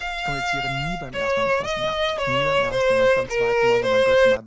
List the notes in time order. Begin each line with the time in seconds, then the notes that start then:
0.00 F5
1.13 C#5
1.63 D#5
2.17 C#5
2.70 C5
3.29 A#4
3.82 C5